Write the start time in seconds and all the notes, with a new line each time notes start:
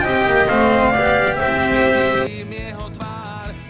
0.00 C4 G4 D#5 G5
0.25 A#3
0.48 A3 C4 F5
0.90 B3 G4 D5
1.35 C5 E5
1.42 C4